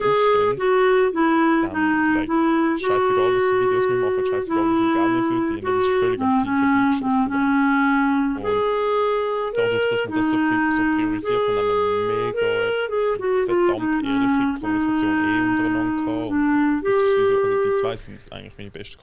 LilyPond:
\new Staff \with { instrumentName = "clarinet" } { \time 4/4 \tempo 4 = 107 gis'4 fis'4 e'4 dis'4 | e'4 fis'2. | e'2 fis'4 c'8 cis'8~ | cis'8 c'8 cis'2 gis'4~ |
gis'4 ais'4 dis'2 | gis'2 ais'4 gis'8 fis'8 | f'8 dis'8 cis'4 dis'2~ | dis'4 d'4 g'2 | }